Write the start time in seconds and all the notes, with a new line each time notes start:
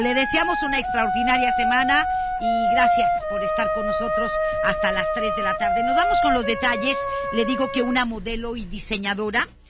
0.00 G#5
0.81 F#5
2.40 F5
3.20 D#5
5.58 F5
6.41 C#5